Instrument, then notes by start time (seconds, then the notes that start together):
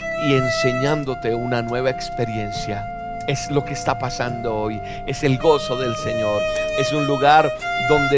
violin
0.00 E5
1.07 F5
5.40 D#5
7.61 F5